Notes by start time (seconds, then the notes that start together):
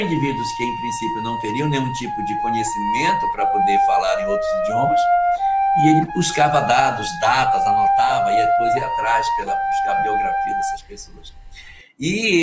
0.00 A#5
2.03 G#5
2.67 A#5
3.36 G5
4.04 D#5
4.69 F5
5.37 G5
6.07 G#5
7.44 G5
8.09 F5
8.76 A#5
9.46 G5